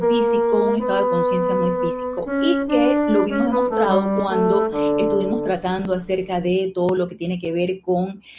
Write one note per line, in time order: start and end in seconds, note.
0.00 0.78 A#3
0.78 2.22 B3
2.25 2.66 C#4
2.67 3.29 D4
3.29 3.49 C#4
3.50 3.69 B3
3.69 3.87 A3
3.87 4.29 G3
4.29 4.70 A3
4.71 5.53 D3